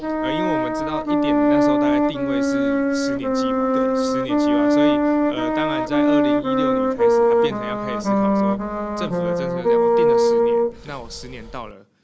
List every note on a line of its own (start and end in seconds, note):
0.00 1.05 D#4
1.05 2.12 D4
2.12 3.19 C#4
3.21 4.27 C4
4.27 5.34 D4
5.35 5.88 D#4
5.89 6.42 D4
6.42 6.95 C4
6.97 7.49 A#3
7.49 8.03 G#3
8.03 8.56 G3
8.58 9.09 G#3
9.09 9.62 F3
9.62 10.69 A#3